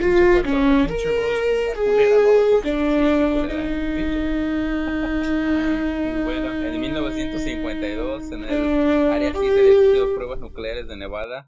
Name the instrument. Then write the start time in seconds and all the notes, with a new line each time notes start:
viola
0.00 F4
0.44 C#4
0.88 A#4
1.74 G#4
2.64 D4
3.47 D#4
8.48 D4
9.34 G4